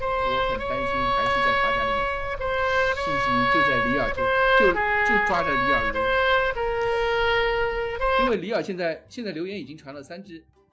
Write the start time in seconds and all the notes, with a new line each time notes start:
0.00 C5
0.59 C#5
2.39 C5
2.95 C#5
4.16 C5
4.74 G#4
5.33 C#5
5.94 C5
6.55 A#4
7.99 C5